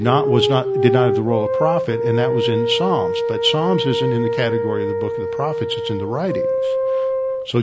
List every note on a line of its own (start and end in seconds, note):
0.00 0.61 G#4
0.61 1.23 G4
1.26 1.87 C5
1.87 6.25 A#4
6.26 7.51 C5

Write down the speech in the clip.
not was not did not have the role of prophet, and that was in Psalms. But Psalms isn't in the category of the book of the prophets; it's in the writings. So